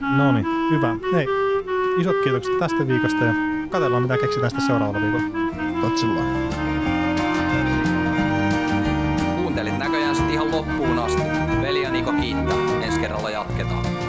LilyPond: \new Staff \with { instrumentName = "clarinet" } { \time 4/4 \tempo 4 = 147 cis'4 e'4. fis'8 g'4 | fis'4 g'4 fis'8 e'8 dis'4~ | dis'4 fis'4 gis'4 cis'4 | dis'4 e'8 dis'8 e'2 |
dis'1~ | dis'1 | e'2 dis'8 e'8 fis'8 dis'8 | e'8 fis'8 e'8 d'8 cis'8 fis'4 e'8 | }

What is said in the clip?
No niin, hyvä. Hei, isot kiitokset tästä viikosta ja katsellaan mitä keksitään sitten seuraavalla viikolla. Katsellaan. Kuuntelit näköjään sitten ihan loppuun asti. Veli ja Niko kiittää. Ensi kerralla jatketaan.